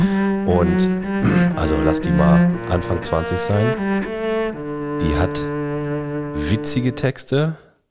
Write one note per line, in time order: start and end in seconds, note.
0.00 0.50 G3
0.52 1.02 F#3
1.03 1.27 G3
1.27 1.51 F3
1.51 2.01 D#3
2.02 2.53 F3
2.53 3.03 A#2
3.04 3.53 A#3
3.53 3.77 A3
3.77 4.02 G3
4.05 4.53 A3
4.53 7.05 D3